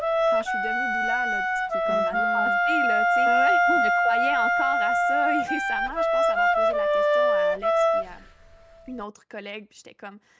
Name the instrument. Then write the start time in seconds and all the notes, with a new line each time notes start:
clarinet
0.00 E5
0.45 F#5
1.69 E5
2.11 F5
5.46 G5
5.94 E5
6.34 F5
6.54 E5
6.71 D5
7.61 E5